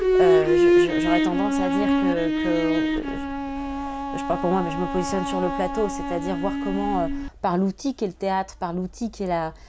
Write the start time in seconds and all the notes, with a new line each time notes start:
0.00 F#4
0.45 F4
0.87 D#4
1.31 C#4
2.15 D#4
3.02 C#4